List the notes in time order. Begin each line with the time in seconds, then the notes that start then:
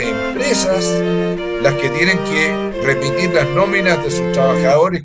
0.00 A3 C4 C5 F5
0.35 G3 A#4 D#5
0.69 F3 F4 A4 D5
1.02 D#5
1.37 A#3 A#4 D5
2.04 G3 G4 D#5
2.71 A3 F4 C5
3.38 A#3 D5
3.75 A#4
4.06 F3 A4 C5
4.44 D#4